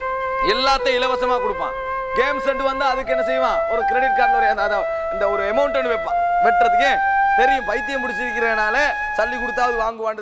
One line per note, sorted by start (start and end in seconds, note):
0.00 0.76 C5
0.77 1.52 B4
1.52 3.04 C5
3.04 3.79 E5
3.79 4.55 G5
4.56 6.08 E5
6.08 6.83 F5
6.83 7.57 G5
7.57 9.85 G#5